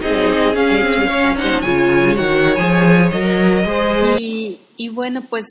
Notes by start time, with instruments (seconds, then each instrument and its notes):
0.00 cello C4, viola D#4, violin G#4 D#5
0.53 viola C#4, cello C#4, violin F5
0.81 viola C4
1.06 viola C#4, violin C#5
1.37 viola D#4, violin C5 F#5
1.61 cello C#3, viola F4, violin C#5 G#5
2.15 cello D#3, viola F#4, violin F#5
2.55 cello F3, viola G#4, violin G#5
3.10 cello F#3, viola A#4, violin D#5
3.64 cello G#3, viola G#4, violin C5